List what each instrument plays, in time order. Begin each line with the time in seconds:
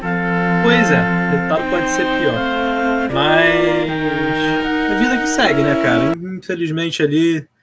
0.00 cello F3, viola C4, oboe A4, clarinet F5
1.55 cello C4, viola D#4, oboe C5, clarinet G5
2.32 cello A3, viola C4, clarinet F5
3.08 cello A#3, viola F4, oboe A#4, clarinet D5
3.87 cello D#3, viola D#4, clarinet G5
4.61 cello D#4, clarinet F#5
5.41 cello C#4, viola E4, clarinet E5